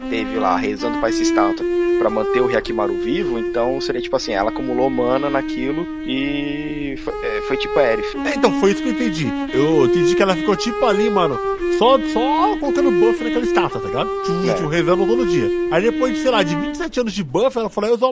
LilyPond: \new Staff \with { instrumentName = "viola" } { \time 4/4 \tempo 4 = 114 c'4. d'8 e'4 f'4 | g'4 f'2. | dis'1~ | dis'4. gis'2 cis'8~ |
cis'8 dis'4 cis'8 dis'8 f'4 dis'8 | gis'4. g'8 f'8 dis'4. | f'4 dis'8 f'8 g'2 | f'2 dis'4 d'4 | }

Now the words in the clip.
teve lá, rezando pra essa estátua. Pra manter o Hyakimaru vivo, então seria tipo assim, ela acumulou mana naquilo e foi, é, foi tipo a Erif. É, então, foi isso que eu entendi. Eu entendi que ela ficou tipo ali, mano. Só, só colocando buff naquela estátua, tá ligado? Tchum, É. tchum, rezando todo dia. Aí depois de, sei lá, de 27 anos de buff, ela falou, eu usar a